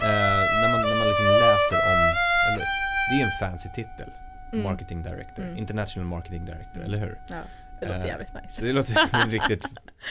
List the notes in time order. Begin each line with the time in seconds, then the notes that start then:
0.00 E5
0.83 D5
1.71 E5
2.13 F5
2.58 G5
3.44 F#5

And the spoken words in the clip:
Eh, när man, när man liksom läser om, eller det är en fancy titel. Mm. Marketing Director, Mm. International Marketing Director, Mm. eller hur? Ja, det låter Eh, jävligt nice. Det låter riktigt,